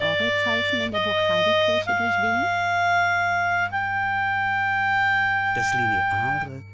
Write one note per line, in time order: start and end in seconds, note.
0.00 0.91 D5
0.92 1.85 D#5
1.85 3.70 F5
3.70 6.47 G5